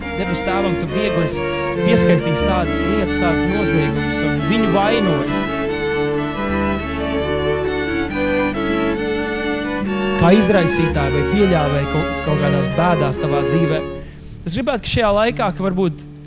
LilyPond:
<<
  \new Staff \with { instrumentName = "violin" } { \time 4/4 \tempo 4 = 137 f''2 dis''4 cis''4 | c''4 d''4 e''4 fis''4 | g''4 fis''4 e''4 d''4 | e''4 fis''4 e''2 |
d''4. fis''4 g''4 e''8~ | e''8 fis''2 a''4 gis''8~ | gis''4 fis''2 f''4 | dis''2 cis''2 | }
  \new Staff \with { instrumentName = "violin" } { \time 4/4 ais'2 c''4 ais'4 | a'4 ais'4 a'2~ | a'2~ a'8 g'8 fis'4 | b'8 a'2 b'4 a'8~ |
a'2~ a'8 b'4 a'8~ | a'2 b'8 cis''4 d''8 | cis''8 b'8 ais'4 dis''4 cis''4~ | cis''4 c''4 gis'2 | }
  \new Staff \with { instrumentName = "viola" } { \time 4/4 cis'8 dis'8 f'4 fis'8 f'4.~ | f'2 e'4 d'4 | e'4 d'4 cis'4 d'4~ | d'8 cis'8 d'2~ d'8 cis'8~ |
cis'8 fis'4. e'8 d'4 e'8~ | e'8 d'2 fis'4. | f'4 fis'4 gis'2 | ais'4 gis'8 fis'8 f'2 | }
  \new Staff \with { instrumentName = "cello" } { \time 4/4 ais8 c'8 cis'4 a4 ais4 | f4 ais4 cis'4 d'4 | cis'4 d'4 a4 b8 a8 | g8 a8 d4. g4 a8~ |
a8 d4 d'8 cis'8 b4 cis'8~ | cis'8 d'2 ais4 b8 | cis'8 ais8 dis'8 cis'8 c'4 cis'4 | fis4 gis4 cis2 | }
>>